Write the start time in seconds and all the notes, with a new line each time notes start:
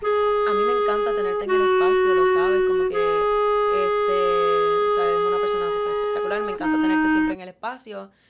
0.02 G#4
1.46 F#4
2.91 G#4
6.59 D#4